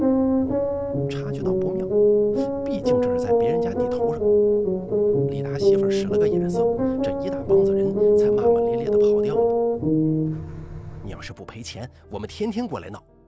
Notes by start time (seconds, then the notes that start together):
0.00 C4
0.49 C#4
0.94 C#3
1.43 F#3
1.89 G#3
2.35 C#4
2.84 B3
3.27 A#3
3.75 B3
3.99 A#3
4.19 G#3
4.64 F#3
4.90 G#3
5.14 C#3
5.60 G3
6.09 G#3
6.30 F3
6.54 A#3
6.77 C4
6.98 C#4
7.48 G3
7.95 G#3
8.41 A#3
8.85 G#3
9.32 A#3
9.82 D#3